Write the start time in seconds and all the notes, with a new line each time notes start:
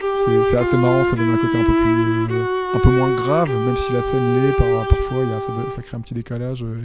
0.00 G4
0.59 F4
1.16 E4
2.29 F#4
3.46 G4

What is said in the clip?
c'est assez marrant, ça donne un côté un peu plus. euh, un peu moins grave, même si la scène l'est, par, parfois il y a, ça, crée un petit décalage.